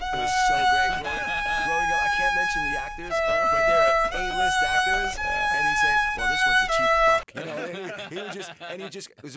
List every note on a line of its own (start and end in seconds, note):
0.00 1.03 F#5
1.04 3.10 G#5
3.10 4.11 E5
4.11 5.14 F#5
5.17 6.18 G#5
6.18 6.68 F#5
6.68 7.20 E5